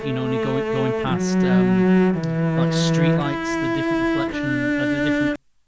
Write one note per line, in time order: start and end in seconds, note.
0.00 1.07 A3
1.09 2.14 F#3
2.14 3.21 E3
3.21 4.29 E4
4.31 5.36 D4